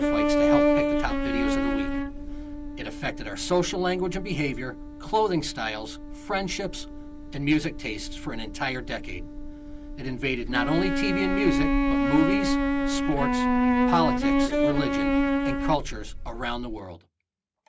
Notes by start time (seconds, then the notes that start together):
0.00 D4
1.08 C#4
2.10 D4
10.51 C#4
13.18 B3
14.21 C#4
14.50 D4
14.74 C#4